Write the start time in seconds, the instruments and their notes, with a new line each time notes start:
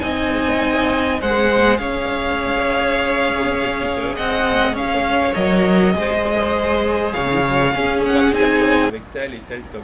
0.00 cello C4, viola D#4, violin D#5 G#5
1.21 cello G#3, viola G#4, violin C5 F#5
1.77 cello C#4, violin C#5 F5
4.15 cello C4, violin D#5 F#5
4.73 cello C#4, violin C#5 F5
5.34 cello F#3, viola A#4, violin D#5
5.94 cello G#3, viola G#4, violin C5
7.12 cello C#3, violin C#5 F5
7.74 viola C#4, cello C#4, violin G#4
8.05 violin F#5
8.32 cello C4, viola D#4, violin G#5